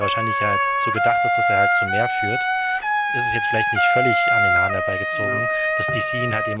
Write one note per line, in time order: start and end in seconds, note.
0.00 0.94 C#5
0.94 1.87 F5
1.87 2.80 F#5
2.81 3.75 G#5
3.75 4.69 F5
4.69 6.56 D#5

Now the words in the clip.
wahrscheinlich halt so gedacht ist, dass er halt zu mehr führt, ist es jetzt vielleicht nicht völlig an den Haaren herbeigezogen, dass DC ihn halt eben